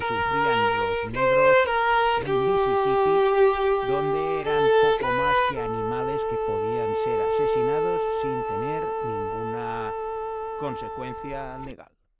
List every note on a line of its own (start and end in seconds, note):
0.00 1.09 A#4
1.14 1.65 C5
1.65 2.21 A#4
2.26 4.44 G4
4.44 4.99 A4
5.02 5.55 B4
5.55 11.66 A4